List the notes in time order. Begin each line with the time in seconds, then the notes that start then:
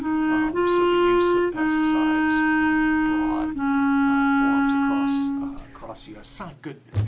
0.00 D#4
0.52 F4
1.53 D#4
3.54 C#4